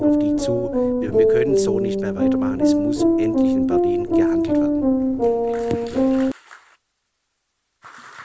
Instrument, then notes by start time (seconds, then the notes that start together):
tuba
0.00 D4
0.37 C#4
0.72 B3
1.12 A3
1.47 G3
2.18 C4
2.59 D4
2.99 E4
3.33 C4
3.70 F4
4.10 E4
4.47 D4
4.81 C4
5.19 A#3
5.94 C4